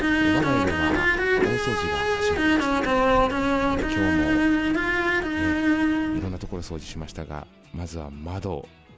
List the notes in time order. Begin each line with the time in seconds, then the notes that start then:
0.00 D#4
0.43 C#4
0.70 D#4
0.95 F4
1.18 F#4
1.44 G#4
2.36 D#4
2.60 C#4
2.85 C4
3.30 C#4
3.82 D#4
4.75 F4
5.22 D#4